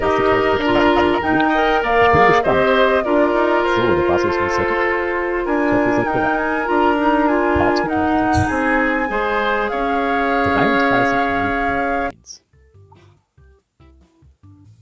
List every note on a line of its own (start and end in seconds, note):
0.00 0.58 D#4
0.00 0.61 G4
0.00 1.48 A#4
0.00 0.59 D#5
0.58 1.19 D4
0.65 1.22 F4
0.65 1.22 A#5
1.22 1.52 D#4
1.22 1.83 D#4
1.22 1.83 G5
1.48 2.11 A#4
1.48 1.79 D#5
1.83 2.43 A#3
1.83 2.43 D5
1.83 2.43 F5
2.11 2.41 G#4
2.43 3.04 C4
2.43 3.03 G4
2.43 3.03 C5
2.43 3.03 D#5
3.03 3.33 D4
3.03 6.06 F4
3.03 4.26 A#4
3.03 3.64 D5
3.33 3.63 D#4
3.63 5.44 F4
3.63 5.45 C5
4.27 5.44 A4
5.44 6.05 D4
5.44 8.46 A#4
5.44 6.06 G#5
6.05 6.65 D#4
6.05 6.36 G5
6.36 6.67 G#5
6.65 7.85 D4
6.65 6.95 F4
6.65 7.27 A#5
6.97 7.28 D#4
7.27 7.85 F4
7.27 7.88 G#5
7.85 9.07 D#4
7.85 8.46 D#4
7.85 8.49 F#5
8.46 9.09 C4
8.46 9.07 G#4
8.46 9.68 G#5
9.07 9.70 G#3
9.07 12.10 G#4
9.07 9.70 C5
9.68 12.10 C#4
9.68 12.10 C#5
9.68 12.10 F5